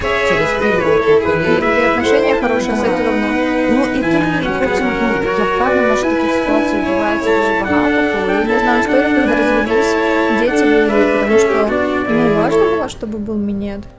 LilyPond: <<
  \new Staff \with { instrumentName = "trumpet" } { \time 4/4 \tempo 4 = 149 e''4. dis''8 cis''4 b'4 | e''4 fis''8 g''16 a''16 g''8 fis''4.~ | fis''2 gis''4 fis''4~ | fis''4 cis''4 d''4 gis''4~ |
gis''2 a''4 fis''4~ | fis''8 g''8 a''4 fis''4 gis''4 | a''2 fis''4 e''4~ | e''4 d''2 cis''4 | }
  \new Staff \with { instrumentName = "violin" } { \time 4/4 cis''4 b'4. a'8 gis'8 a'8 | b'4 c''4 b'2~ | b'2.~ b'8 gis'8 | ais'2 b'2~ |
b'4 cis''2 a'4~ | a'2. b'4 | cis''2 a'4 b'4 | a'8 g'8 fis'4 gis'4 a'4 | }
  \new Staff \with { instrumentName = "cello" } { \time 4/4 gis'4. fis'8 e'2~ | e'2. dis'4~ | dis'2 e'8 dis'8 cis'8 b8 | cis'4 fis'2 e'4~ |
e'2. d'4~ | d'4 e'4 d'2 | e'2 d'2 | cis'4 d'4 e'2 | }
  \new Staff \with { instrumentName = "tuba" } { \time 4/4 cis'4 gis4 a4 e8 fis8 | gis4 a4 b2~ | b2 e4 fis4~ | fis2 b4 e'4 |
d'4 cis'4 a4 d'4~ | d'4 cis'4 d'4 b4 | a2 d'4 gis4 | a4 b4 e4 a4 | }
>>